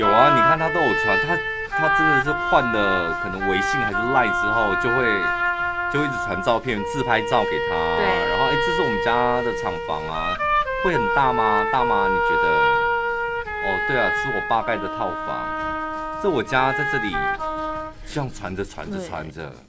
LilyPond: \new Staff \with { instrumentName = "oboe" } { \time 4/4 \tempo 4 = 107 e'4 a'2 g'4 | f'2 g'4 f'4~ | f'1 | ais'1~ |
ais'2 dis''8 d''8 c''8 ais'8 | a'4 ais'2. | gis'2 dis'2~ | dis'4. gis'4 g'8 dis'4 | }